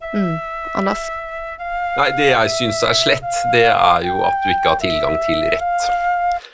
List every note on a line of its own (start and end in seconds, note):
0.00 1.58 E5
1.58 2.38 F5
2.40 3.20 E5
3.21 4.01 F5
4.01 4.80 G5
4.80 5.59 E5
5.59 6.39 F5